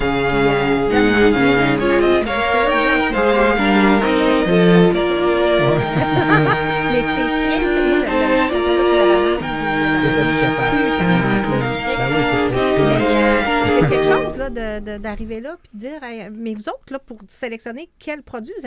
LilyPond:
<<
  \new Staff \with { instrumentName = "violin" } { \time 4/4 \tempo 4 = 134 f''2 fis''4 f''4 | cis''8 dis''8 f''4 g''4 f''4~ | f''4 dis''2 d''4~ | d''4 g''2.~ |
g''2 a''4 ais''4~ | ais''4 g''2.~ | g''2 f''2 | dis''4 f''2 dis''4 | }
  \new Staff \with { instrumentName = "violin" } { \time 4/4 gis'1~ | gis'4 cis''4.~ cis''16 ais'16 c''4 | ais'2 a'4 ais'4~ | ais'1~ |
ais'2 c''4 d''4~ | d''4 ais'2.~ | ais'2.~ ais'8 gis'8 | g'4 c''4 ais'8 gis'8 g'4 | }
  \new Staff \with { instrumentName = "viola" } { \time 4/4 cis'2 dis'4 cis'8 dis'8 | f'4 ais'2 gis'8 g'16 gis'16 | d'4 dis'4 f'2~ | f'4 dis'2.~ |
dis'4 f'4 dis'4 f'4~ | f'4 dis'2.~ | dis'2. d'4 | dis'2 d'4 ais4 | }
  \new Staff \with { instrumentName = "cello" } { \time 4/4 cis2 gis,4 cis4 | cis'8 c'8 ais4 dis'4 gis4 | g4 c'4 f4 ais4~ | ais4 dis2. |
dis'4 d'4 c'4 ais4~ | ais4 dis2.~ | dis8 f8 g8 gis8 ais2 | c'8 ais8 gis4 ais4 dis4 | }
>>